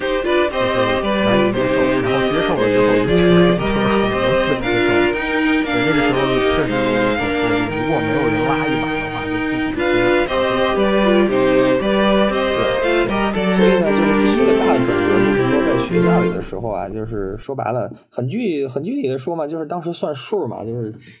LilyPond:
<<
  \new Staff \with { instrumentName = "violin" } { \time 4/4 \tempo 4 = 117 c''8 d''8 dis''4 d''4 c''4 | dis''4 c''4 d''4 dis''4~ | dis''4 f''4 g''4 f''4 | dis''4 f''2 g''4~ |
g''2. f''4 | dis''4 d''4 c''4 d''4 | dis''4 f''8 dis''8 d''8 c''8 ais'4 | a'4 g'2 f'4 | }
  \new Staff \with { instrumentName = "violin" } { \time 4/4 g'8 b'8 c''4 b'4 g'4~ | g'4 gis'2 ais'4 | c''4 ais'2~ ais'8 gis'8 | g'4 c''4 ais'2~ |
ais'2. b'4 | c''4 b'4 g'4 b'4 | c''4. ais'8 a'4 g'4~ | g'8 f'4. e'4 f'4 | }
  \new Staff \with { instrumentName = "viola" } { \time 4/4 dis'8 f'8 g'4. f'8 dis'4 | c'8 d'8 dis'4 f'4 g'4~ | g'4 f'4 dis'4 d'4 | dis'2 d'4 dis'4~ |
dis'2. f'4 | g'4. f'8 dis'4 g'4~ | g'4 f'8 g'8 a'4 d'4 | c'4 d'4 c'8 ais8 a4 | }
  \new Staff \with { instrumentName = "cello" } { \time 4/4 dis'8 d'8 c'4 g4 c4 | c'8 ais8 gis4 f4 g4 | c'4 d'4 dis'4 ais4 | c'8 ais8 gis4 ais4 dis4~ |
dis2 dis'4 d'4 | c'4 g4 c4 g4 | c'8 ais8 a8 g8 fis4 g4 | a4 ais8 g8 c'4 f4 | }
>>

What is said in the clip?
就是难以接受，然后接受了之后，就整个人就是 很懵的一个状态。对，那个时候确实如你所说，就如果没有人拉一把的话，就自己其实很难恢复过来。对对，所以呢，就是第一个大的转折，就是说在学校里的时候啊，就是说白了，很具很具体的说嘛，就是当时算数嘛，就是